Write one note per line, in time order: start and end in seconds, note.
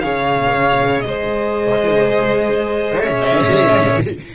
0.00 1.03 C#3
0.00 4.01 G#4
0.00 1.04 C#5
0.00 1.00 F5
1.00 3.02 G#3
1.00 3.00 D#5
1.06 3.02 C5
3.02 4.01 C#4
3.02 4.01 C#5
3.02 4.01 E5